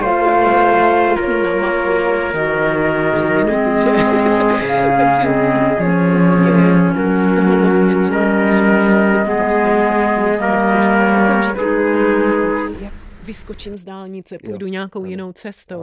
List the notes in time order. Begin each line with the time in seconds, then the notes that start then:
0.00 A3 F4 C5 F5
1.15 A#3 A#4 C#5
2.33 D#3 F#4 D#5
3.47 G#3 C4 G#4
4.61 C#3 C#4 F5
5.20 C4 D#5
5.78 F3 C#4 C#5
6.95 F#3 F#4 A#4
8.10 G3 A#4 D#5
9.23 G#3 B3 G#4
10.37 G3 A#3 A#4
10.98 C#5
11.54 G#3 D#4 G#4 B4